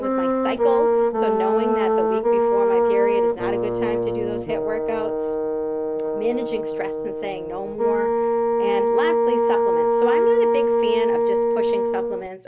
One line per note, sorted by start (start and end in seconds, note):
0.00 0.56 C4
0.57 1.12 A#3
1.12 2.22 A3
2.22 3.33 A#3
3.37 4.45 A#2
4.45 7.77 D#3
7.77 12.21 A#3